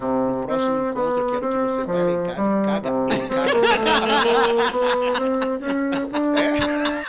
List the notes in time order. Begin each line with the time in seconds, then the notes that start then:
0.00 C3
0.48 C4
0.94 B3
1.41 C4
1.86 F3
2.36 G3
2.81 C3
3.28 C4
3.51 A#3
3.75 A3
4.21 A#3
4.70 B3
5.16 C4
5.60 C#4
6.11 D4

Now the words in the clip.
no próximo encontro eu quero que você vá lá em casa e caga em casa.